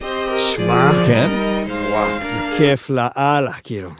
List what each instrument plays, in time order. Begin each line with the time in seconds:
0.00 cello C4, viola G4, violin C5 D#5
0.28 violin A#4
0.55 cello F3, viola F4, violin G#4 D5
1.09 cello G3, viola D#4, violin A#4 D#5
1.65 cello G#3, violin C5 F5
2.21 cello A#3, viola D4, violin A#4
2.49 violin G#4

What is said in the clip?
שמע, כן? וואו, זה כיף לאללה, כאילו.